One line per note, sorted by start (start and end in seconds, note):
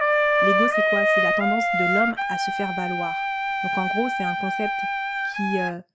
0.00 0.71 D5
0.71 1.40 D#5
1.40 2.12 F5
2.16 5.34 G5
5.34 5.69 G#5